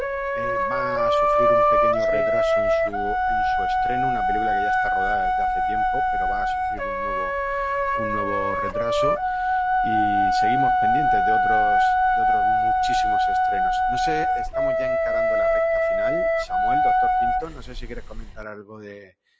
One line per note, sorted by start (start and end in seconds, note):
0.00 0.97 C#5
0.97 1.92 D5
1.92 2.89 E5
2.91 6.77 F#5
6.77 8.71 C#5
8.73 9.15 D5
9.15 14.48 F#5
14.52 16.46 E5
16.46 17.43 F#5